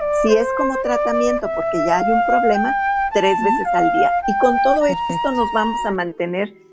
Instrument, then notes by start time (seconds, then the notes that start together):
flute
0.00 D5
0.28 C5
0.84 D5
1.41 E5
1.97 F5
2.53 G5
3.10 A5
3.64 F5
4.22 G5
4.80 A#5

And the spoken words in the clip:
Si es como tratamiento, porque ya hay un problema, tres veces al día. Y con todo esto nos vamos a mantener